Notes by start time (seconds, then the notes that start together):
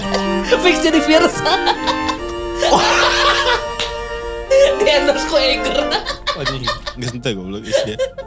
0.00 G3 G4 D5 A#5
0.24 F4
0.43 C4 D#4 D#5 A5
0.63 G5
0.87 D4 A#4 D5 F5
1.11 A4 C5
1.32 D#4 G4 A#4 G5
1.52 D4 F4
1.74 C4 D#4 C5 A5
2.16 A#3 F4 D5 A#5
3.62 A#4
4.47 G4
4.68 C4 D#5 A5
4.90 D4 F4 F5
5.08 D#4 A#4 G5
5.33 C4 D#5 F5
5.52 A3 C5
5.74 B3 D4 D5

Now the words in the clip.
Fix jadi Fiersa. Di endorse ku Eger. Anjing, geus henteu goblok dia.